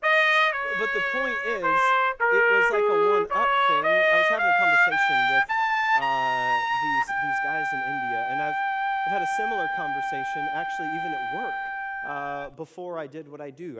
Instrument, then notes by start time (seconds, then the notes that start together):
trumpet
0.02 D#5
0.52 C#5
1.62 C5
2.20 A#4
2.72 G#4
3.30 C#5
3.83 D#5
4.38 F5
4.90 G5
5.48 A5
6.01 A#5
7.06 G5